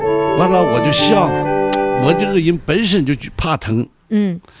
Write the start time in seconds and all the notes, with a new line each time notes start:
0.00 A3 E4 A4 C#5
0.26 G3
0.49 F#3 A3 D5
0.73 E3
0.96 D3 D4 G4
1.19 F#4 C5
1.43 G3 G4 B4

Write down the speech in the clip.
完了我就像了，我这个人本身就怕疼，嗯，